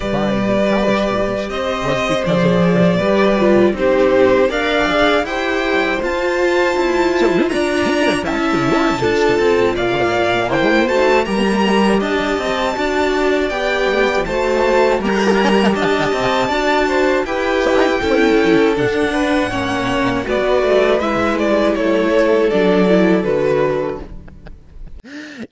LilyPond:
<<
  \new Staff \with { instrumentName = "violin" } { \time 4/4 \tempo 4 = 80 d''2 dis''4 d''4~ | d''4 c''4 f''4 g''4 | a''2 ais''4 a''4~ | a''4 f''4 g''8 a''8 ais''4 |
a''2 g''4 a''4 | ais''4 a''2 g''4~ | g''4 fis''2 d''4 | e''8 d''8 cis''4 d''4 b'4 | }
  \new Staff \with { instrumentName = "violin" } { \time 4/4 b'2 c''2 | b'4 g'4 d''4 c''4~ | c''2 d''4 e''4 | a'4 d''4 c''4 ais'4 |
dis''4 d''2 c''4 | ais'4 dis''4 d''8 c''8 b'4 | a'4. b'8 cis''4 b'4~ | b'4 a'2. | }
  \new Staff \with { instrumentName = "viola" } { \time 4/4 g'2. gis'4 | g'8 f'8 dis'4 ais'8 gis'8 g'4 | f'2. e'4 | f'2 e'8 fis'8 g'4~ |
g'4 fis'4 g'4 fis'4 | g'2 fis'4 g'4 | e'4 d'4 cis'4 fis'4 | e'2 d'8 e'8 fis'4 | }
  \new Staff \with { instrumentName = "cello" } { \time 4/4 g2 c'4 f4 | g4 c'4 d'4 e'4 | f'4 e'4 d'4 cis'4 | d'8 c'8 ais4. a8 g4 |
d'8 c'8 d'4 b4 a4 | g4 d'8 c'8 d'4 e'4 | cis'4 d'4 ais4 b8 a8 | gis4 a4 fis4 d4 | }
>>